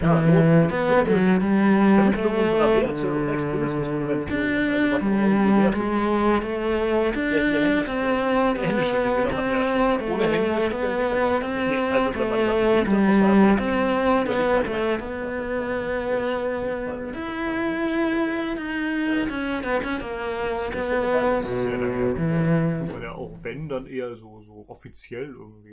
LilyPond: \new Staff \with { instrumentName = "cello" } { \time 4/4 \tempo 4 = 84 e4 b8 fis8 g4 a4 | d2 d'4 g4 | gis4 a4 d'4 c'4 | b4 c'4 a4 b4 |
c'4 a4 g4 c'4 | b8 a8 b2. | e'2 dis'4 cis'8 b16 cis'16 | ais4 b4 b,4 e4 | }